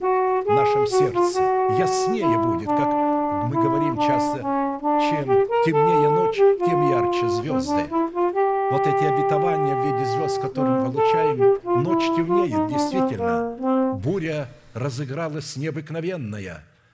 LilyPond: \new Staff \with { instrumentName = "saxophone" } { \time 4/4 \tempo 4 = 137 fis'4 gis'4 fis'8 f'8 fis'4~ | fis'4 e'4 d'2 | e'4 d'4 cis'4 d'4 | g'8 ais'8 a'4. g'8 f'4~ |
f'4 c'8 d'8 e'8 f'8 g'4~ | g'1 | c'4 a'4 g'8 f'8 e'4 | f'8 dis'8 d'8 c'8 ais4 c'4 | }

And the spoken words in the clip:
в нашем сердце. Яснее будет, как мы говорим часто, чем темнее ночь, тем ярче звезды. Вот эти обетования в виде звезд, которые мы получаем, ночь темнеет, действительно. Буря разыгралась необыкновенная–